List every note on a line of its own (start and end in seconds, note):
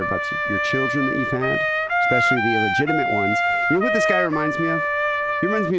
0.00 1.40 D5
1.40 1.88 D#5
1.89 2.36 F5
2.36 2.84 G5
2.86 3.80 F5
3.80 4.27 D#5
4.31 5.71 D5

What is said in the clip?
about your children that you've had, especially the illegitimate ones. You know what this guy reminds me of? He reminds me.